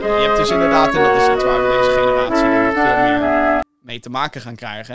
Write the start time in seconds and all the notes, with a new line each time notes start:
0.00 G#3 G#4 C5 D#5
0.47 C#4 C#5 E5
0.93 A#3 F#4 F#5
1.35 B3 B4 D#5
2.26 C#4 E4 A4 E5
2.74 D4 F#5
3.20 B3 G#4 E5